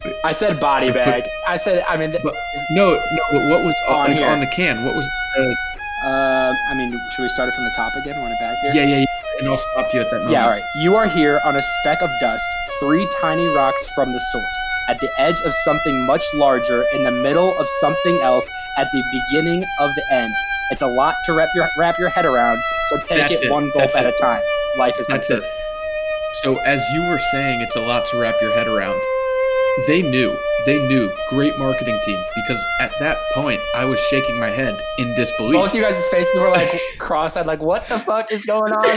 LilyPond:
\new Staff \with { instrumentName = "violin" } { \time 4/4 \tempo 4 = 52 dis''2 f''2 | fis''4 gis''4 fis''4 f''4 | dis''4 f''2 cis''4 | fis''4 e''4 d''4 cis''4 |
fis''4 g''4 fis''4 e''4 | d''2 dis''4 f''4 | d''4 c''4 d''4 dis''4 | f''8 dis''8 d''4 dis''4 c''4 | }